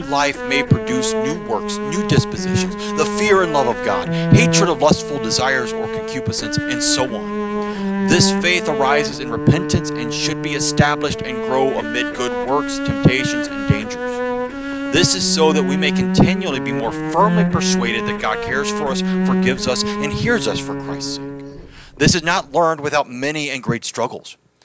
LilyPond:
\new Staff \with { instrumentName = "cello" } { \time 4/4 \tempo 4 = 89 cis'8 b8 a4 gis4. fis8 | gis4 a8 b8 e4 a4~ | a4. d'4 gis4 g8~ | g8 a4 d2~ d8~ |
d8 a4 d'8 b8 cis'4 d'8 | cis'8 b4 cis'4 fis4.~ | fis8 cis8 dis8 f8 fis8 gis8 ais8 gis8 | fis4 gis4 cis2 | }